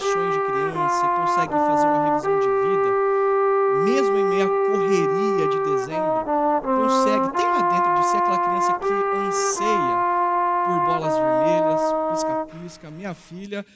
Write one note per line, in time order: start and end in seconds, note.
0.00 0.73 G4
0.73 1.46 F4
1.50 2.23 D4
2.23 5.89 G4
5.89 6.25 D#4
6.25 6.62 D4
6.63 7.33 C4
7.33 8.80 F4
8.81 9.55 G4
9.55 11.02 F4
11.02 12.48 D#4